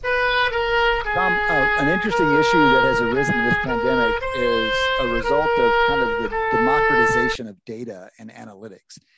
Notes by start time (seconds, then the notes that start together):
0.03 B4
0.51 A#4
1.04 G#4
2.10 A#4
3.15 G#4
3.67 A#4
4.21 C5
5.23 A#4
6.31 A4